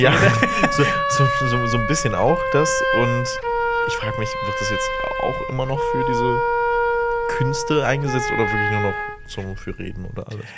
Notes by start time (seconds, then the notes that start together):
0.00 C#5
2.26 C5
3.42 A#4
4.01 C5
5.74 A#4
8.05 G#4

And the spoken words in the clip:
Ja, so, so, so, so ein bisschen auch das. Und ich frage mich, wird das jetzt auch immer noch für diese Künste eingesetzt oder wirklich nur noch zum, für Reden oder alles?